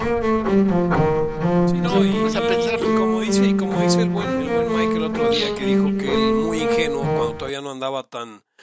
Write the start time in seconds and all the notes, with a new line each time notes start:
0.00 A#3
0.22 A3
0.47 G3
0.69 F3
0.95 D#3
1.42 F3
1.89 G3
2.13 A3
2.34 A#3
2.84 A3
3.26 G3
3.74 F3
4.23 C4
4.45 A#3
4.67 A3
5.16 A#3
5.38 G#3
5.61 G3
6.11 A3
6.57 A#3
7.02 D#3